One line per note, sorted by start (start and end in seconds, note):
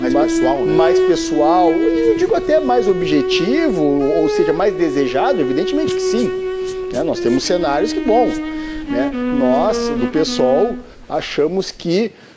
0.00 0.56 E4
0.56 1.12 F#4
1.12 2.26 E4
2.29 4.00 F#4
4.00 4.56 G#4
4.56 7.13 F#4
7.14 7.42 F4
7.43 8.85 D#4
8.86 9.12 C#4
9.12 9.69 B3
9.69 9.97 A#3
9.97 10.11 B3
10.14 10.25 C#4
10.25 10.82 B3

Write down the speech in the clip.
mais, mais, pessoal, né? mais pessoal, e eu digo até mais objetivo, ou seja, mais desejado, evidentemente que sim. Né? Nós temos cenários que, bom, né? nós, do PSOL, achamos que